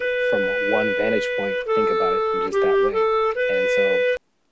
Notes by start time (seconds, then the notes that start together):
0.00 B4
1.66 A4
2.51 G4
2.92 A4
3.35 B4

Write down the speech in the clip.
from one vantage point, think about it in just that way. And so,